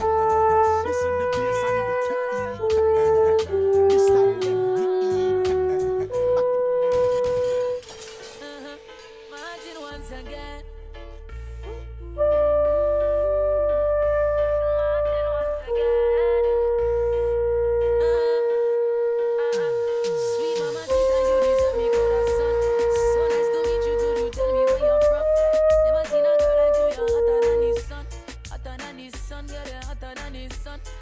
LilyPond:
\new Staff \with { instrumentName = "horn" } { \time 4/4 \tempo 4 = 69 a'4 b'2 a'4 | g'4 fis'2 b'4~ | b'4 a'2.~ | a'2 d''2~ |
d''2 ais'2~ | ais'1 | c''4 ais'2. | c''8 d''8 dis''4 d''4 ais'4 | }